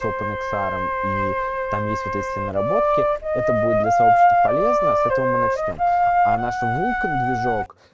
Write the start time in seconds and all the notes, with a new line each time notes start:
0.00 C5
2.54 D5
3.21 D#5
3.84 F5
4.47 D5
5.09 C5
5.56 D#5
5.78 F5
6.36 F#5